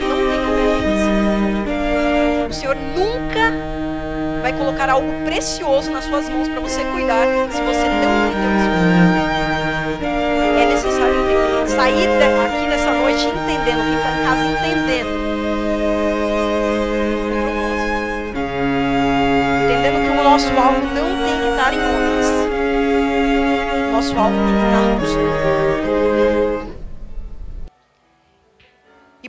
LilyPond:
<<
  \new Staff \with { instrumentName = "violin" } { \time 4/4 \tempo 4 = 72 dis''2 f''4 g''4~ | g''1~ | g''4 f''4 g''2 | f''4 dis''4 f''2 |
g''2 dis''2~ | dis''8. gis''4~ gis''16 f''2~ | f''4 fis''2 f''4~ | f''4 dis''4 cis''4 c''4 | }
  \new Staff \with { instrumentName = "violin" } { \time 4/4 g'8 gis'8 ais'2.~ | ais'1 | c''4 ais'2.~ | ais'8 gis'8 g'4 c''4 ais'4~ |
ais'2 c''2~ | c''2 gis'2~ | gis'4 ais'4 gis'2~ | gis'4 ais'4 gis'8 g'8 gis'4 | }
  \new Staff \with { instrumentName = "viola" } { \time 4/4 dis'2 d'4 dis'4~ | dis'1~ | dis'4 d'4 dis'2 | d'4 dis'2 d'4 |
dis'1~ | dis'2 cis'2~ | cis'2 dis'4 cis'4~ | cis'4. ais8 dis'2 | }
  \new Staff \with { instrumentName = "cello" } { \time 4/4 c'4 g4 ais4 dis4~ | dis2. dis'4 | c'4 ais8 gis8 g8 f8 dis4 | ais4 c'8 ais8 gis4 ais4 |
dis2 gis2~ | gis2 cis2 | cis'8 c'8 ais4 c'4 cis'4~ | cis'4 g4 dis4 gis4 | }
>>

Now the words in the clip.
não tem obediência. O Senhor nunca vai colocar algo precioso nas suas mãos para você cuidar, se você não entendeu isso ainda. É necessário entender. Sair aqui nessa noite entendendo, quem está em casa entendendo o propósito. Entendendo que o nosso alvo não tem que estar em homens. Nosso alvo tem que estar no Senhor. E